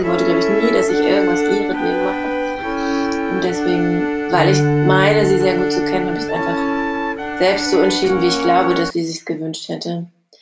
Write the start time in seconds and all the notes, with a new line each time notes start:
0.00 C#4 E4 A4 E5
0.84 D4 F#5
1.73 B3 B4 G5
2.60 C#4 E4 A4
3.48 D4 F#5
4.34 D3
5.46 D4
6.28 C#4 E4 A5
7.17 D4 F#5
7.61 B4
8.04 A#3 C#4 C#5